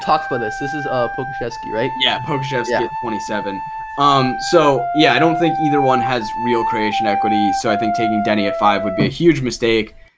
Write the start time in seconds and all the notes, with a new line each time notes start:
0.00 G5
1.49 A5
4.01 G5
4.73 F5
5.41 G5
6.19 A5
6.90 G5
7.63 F5
8.34 E5